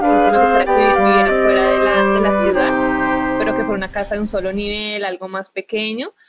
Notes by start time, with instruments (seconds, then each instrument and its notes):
0.00 bassoon D4, clarinet G#4, oboe B4, flute F5
0.32 bassoon C4, oboe C5
0.65 bassoon B3, clarinet G4, oboe D5, flute G5
0.94 bassoon G3, flute F5
1.26 bassoon C4, flute D#5
1.61 oboe C5
1.89 bassoon G3, flute D5
2.22 oboe B4
2.38 clarinet F4
2.51 bassoon C3, clarinet D#4, oboe G4, flute C5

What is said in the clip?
De pronto me gustaría que vi- vivieran fuera de la, de la ciudad, pero que fuera una casa de un solo nivel, algo más pequeño.